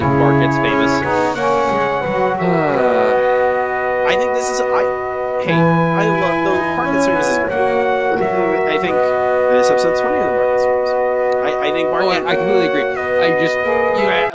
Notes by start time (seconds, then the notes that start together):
0.00 C#3 E4 G#4 C#5
0.68 C#4
1.02 B3 D#4
1.34 A#3 C#4 C#5 F#5
1.70 G#3
2.01 F#3 F#4 B4
2.38 A#4 E5
2.69 B3 B4
2.76 D#5
5.44 E3 E4 G#5
6.13 E4
6.47 D#4
6.83 C#4 C#5
7.13 B3
7.49 A#3 F#4 F#5
8.19 F#3 A#4 E5
8.85 B3 B4 D#5
12.25 A#3 C#5 F#5
12.95 B3 B4 D#5
13.63 A#3 G#4
13.97 G#3 E5